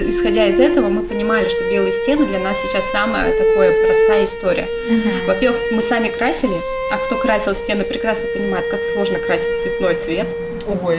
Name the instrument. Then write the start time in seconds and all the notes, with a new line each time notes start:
viola
0.01 F4
1.09 A#4
2.16 C5
3.21 A4
4.27 A#4
6.43 C5
7.52 A#4